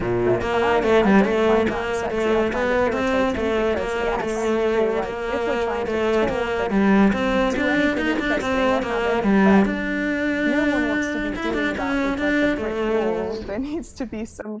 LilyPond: \new Staff \with { instrumentName = "cello" } { \time 4/4 \tempo 4 = 143 ais,4 ais4 a8 g8 a4 | ais4 a4 b4 c'4 | a4 ais4 a2 | ais2 a4 ais4 |
g4 c'4 d'4 dis'8 d'8 | c'4 ais4 g4 d'4~ | d'2. e'8 d'8 | cis'4 d'4 a2 | }